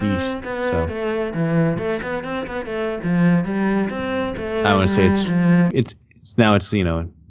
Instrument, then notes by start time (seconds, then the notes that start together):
cello
0.00 C4
0.44 B3
0.88 A3
1.34 E3
1.78 A3
2.02 B3
2.23 C4
2.46 B3
2.65 A3
3.03 F3
3.44 G3
3.89 C4
4.37 A3
4.80 G3
5.27 F3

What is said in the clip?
Yeesh. So it's. I want to say it's it's it's now it's you know,